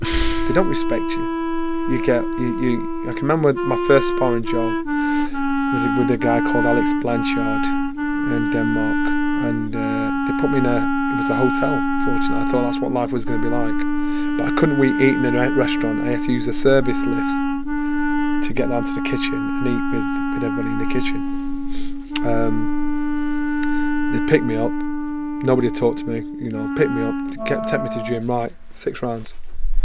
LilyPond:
\new Staff \with { instrumentName = "clarinet" } { \time 4/4 \tempo 4 = 68 e'1 | f'4 e'8 d'8 cis'4 d'4 | cis'4 d'2 cis'4~ | cis'2. d'4~ |
d'2. cis'4 | d'4 cis'2.~ | cis'4 d'2.~ | d'2 cis'4 a4 | }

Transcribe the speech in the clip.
they don't respect you. You get you, you. I can remember my first sparring job with with a guy called Alex Blanchard in Denmark, and uh, they put me in a. It was a hotel. Fortunately, I thought that's what life was going to be like, but I couldn't eat in the restaurant. I had to use the service lift to get down to the kitchen and eat with with everybody in the kitchen. Um, they'd pick me up. Nobody talked to me, you know, pick me up, kept, take me to the gym, right, six rounds.